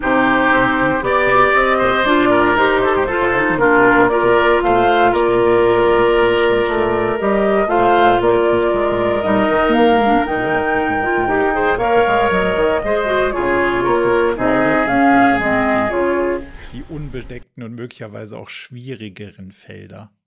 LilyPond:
<<
  \new Staff \with { instrumentName = "flute" } { \time 4/4 \tempo 4 = 117 c''2 d''4 dis''4 | d''4 c''2 ais'4 | d''4 f''4 d''2~ | d''2 dis''4 f''4 |
d''2 dis''4 f''4 | g''2. f''4 | dis''2 cis''2 | dis''4 f''4 dis''4 cis''4 | }
  \new Staff \with { instrumentName = "oboe" } { \time 4/4 g'2 d''4. c''8~ | c''8 ais'4 a'16 g'16 a'4 f'4 | ais'4 c''4 ais'2~ | ais'2. c''4 |
ais'1~ | ais'2~ ais'8 c''8 cis''4~ | cis''4 c''4 gis'4 ais'4 | gis'1 | }
  \new Staff \with { instrumentName = "clarinet" } { \time 4/4 dis'2 g'2 | f'4 g'4 f'8 dis'8 d'4 | f'1~ | f'2 g'4 f'4~ |
f'2 dis'4. d'8 | dis'4. f'8 g'8 gis'8 ais'4~ | ais'4 gis'8 fis'8 f'2 | dis'4 cis'4 c'4 f'4 | }
  \new Staff \with { instrumentName = "bassoon" } { \time 4/4 c4 c'4 b4 c'4 | d'4 dis'4 f'4 ais4~ | ais4 a4 ais2~ | ais4 a4 g4 a4 |
ais4 gis4 g8 dis8 ais4 | dis2 dis'4 ais8 gis8 | fis8 dis8 gis4 cis4 ais4 | c'4 cis'4 gis4 cis4 | }
>>